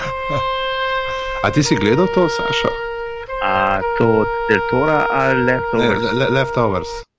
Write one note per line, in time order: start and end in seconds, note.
0.00 1.62 C5
1.64 3.26 A#4
3.28 3.80 C5
3.80 7.03 A#4